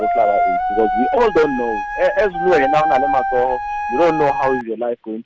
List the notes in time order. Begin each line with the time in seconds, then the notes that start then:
0.00 F5
0.58 F#5
1.15 G#5
2.31 G5
3.46 G#5